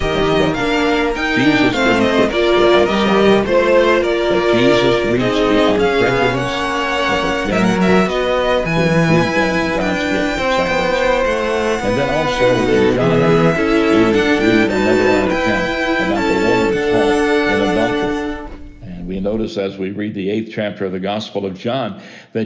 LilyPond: <<
  \new Staff \with { instrumentName = "violin" } { \time 4/4 \tempo 4 = 104 dis''4 f''4 g''4 f''8 dis''8 | d''4 dis''4 c''4 d''4~ | d''4 dis''4 f''4 fis''4~ | fis''4 e''16 fis''16 e''8 dis''4 gis''4~ |
gis''4 g''2~ g''8 fis''8~ | fis''2~ fis''8 e''4.~ | e''8 fis''8 g''8 a''4 g''4. | a''4 fis''2. | }
  \new Staff \with { instrumentName = "violin" } { \time 4/4 ais'2. c''4 | ais'2 c''4 ais'4~ | ais'4 gis'2 cis''4~ | cis''4 ais'4 b'2~ |
b'2 c''2~ | c''8 b'4. a'8 gis'4 a'8~ | a'4. b'2~ b'8 | a'1 | }
  \new Staff \with { instrumentName = "viola" } { \time 4/4 g'4 d'4 dis'8 d'8 c'4 | f'4 g'4 f'2~ | f'4 dis'4 cis'2~ | cis'4 fis'2 e'4~ |
e'1~ | e'4. dis'4 b4 e'8~ | e'8 d'8 e'8 fis'4 e'4.~ | e'4 d'2. | }
  \new Staff \with { instrumentName = "cello" } { \time 4/4 dis4 ais4 dis'4 a4 | ais4 g4 a4 ais4~ | ais4 c'4 cis'8 b8 ais4~ | ais4 fis4 b4 e4 |
e'4 d'4 c'8 b4 a8~ | a8 b4 b,4 e4 cis'8~ | cis'8 d'4 dis'4 e'4. | cis'4 d'2. | }
>>